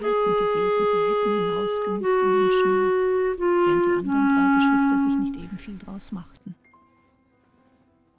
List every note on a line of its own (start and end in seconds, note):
0.00 2.00 G#4
2.00 3.35 F#4
3.37 4.02 F4
4.02 5.37 C#4